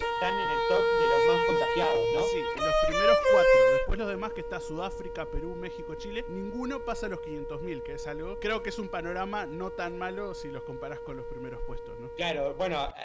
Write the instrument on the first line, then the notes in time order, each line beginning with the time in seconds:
violin
0.00 A#4
2.58 D#5
2.91 D5
3.23 C5
3.86 A#4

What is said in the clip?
están en el top de los más contagiados, ¿no? Sí, los primeros cuatro. Después los demás, que está Sudáfrica, Perú, México, Chile, ninguno pasa a los 500.000, que es algo. Creo que es un panorama no tan malo si los comparas con los primeros puestos, ¿no? Claro, bueno,